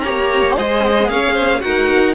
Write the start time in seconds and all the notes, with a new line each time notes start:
0.00 A#3 G4 C#5 A#5
0.56 G#3 G#4 C5 D#5
1.09 C#4 C#5 F5
1.33 C5
1.60 D#4 F#4 A#4 F#5